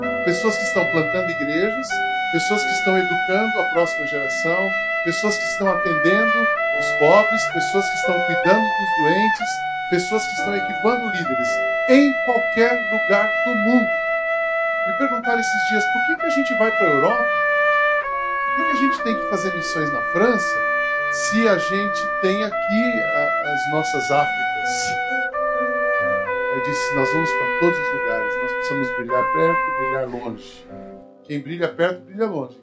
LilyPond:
\new Staff \with { instrumentName = "trumpet" } { \time 4/4 \tempo 4 = 64 e''2 fis''2 | e''2 d''4 e''4 | fis''4 a''4 fis''2 | e''1~ |
e''16 fis''4 e''4 d''4 cis''8.~ | cis''16 d''2.~ d''8. | e''4 fis''2 d''4 | b'2. c''4 | }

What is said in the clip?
Pessoas que estão plantando igrejas, pessoas que estão educando a próxima geração, pessoas que estão atendendo os pobres, pessoas que estão cuidando dos doentes, pessoas que estão equipando líderes em qualquer lugar do mundo. Me perguntaram esses dias por que, que a gente vai para a Europa? Que, que a gente tem que fazer missões na França se a gente tem aqui a, as nossas Áfricas? Eu disse: nós vamos para todos os lugares, nós precisamos brilhar perto, brilhar longe. Quem brilha perto, brilha longe.